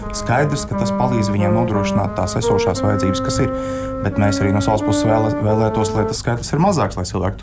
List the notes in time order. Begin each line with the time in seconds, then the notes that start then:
0.00 G#3
0.71 G3
1.36 F3
1.71 G3
2.04 G#3
2.41 A#3
2.73 C4
4.09 C#4
4.78 D4
5.46 A3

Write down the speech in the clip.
Skaidrs, ka tas palīdz viņiem nodrošināt tās esošās vajadzības, kas ir. Bet mēs arī no savas puses vēlē, vēlētos, lai tas skaitlis ir mazāks, lai cilvēki